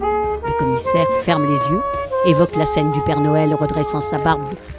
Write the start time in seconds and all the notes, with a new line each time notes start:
0.00 G#4
0.41 A#4
0.83 C5
1.25 C#5
2.08 C5
2.49 G#4